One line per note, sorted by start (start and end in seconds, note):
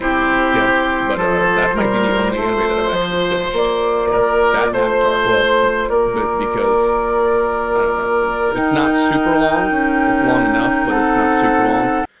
0.00 1.16 C4
0.00 1.18 E4
0.00 1.17 G4
0.00 3.53 C5
1.16 1.75 F3
1.16 8.52 F4
1.16 1.75 A4
1.75 2.35 G3
1.75 2.32 A#4
2.32 2.91 A3
2.32 4.08 C5
2.91 3.50 F3
3.52 4.70 A#3
3.52 4.73 D5
4.11 4.70 A#4
4.71 5.89 A3
4.71 5.89 C5
5.89 8.53 A#3
5.89 10.89 A#4
5.89 8.54 D5
8.52 12.05 D#4
8.52 9.70 D#4
8.52 10.88 G5
9.70 10.86 C#4
10.86 12.04 C4
10.86 12.05 A4
10.86 12.05 F#5